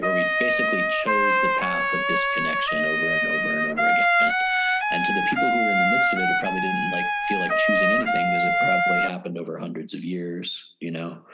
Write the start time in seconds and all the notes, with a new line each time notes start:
0.02 D#5
1.06 C5
1.59 C#5
2.66 D#5
3.76 F5
4.29 F#5
4.81 G#5
5.35 F5
6.15 F#5
6.44 G#5
7.49 D#5
8.05 F5